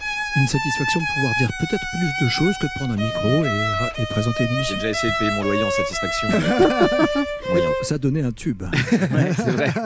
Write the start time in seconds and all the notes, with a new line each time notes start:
0.00 G#5
0.53 A5
0.99 G#5
1.48 F#5
2.98 D#5
3.43 E5
3.94 D#5
4.92 E5
5.41 C#5
5.92 E5
6.42 D5
7.42 C5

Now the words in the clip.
Une satisfaction de pouvoir dire peut-être plus de choses que de prendre un micro et, présenter une J'ai émission. déjà essayé de payer mon loyer en satisfaction. Moyen. Ça donnait un tube. vrai.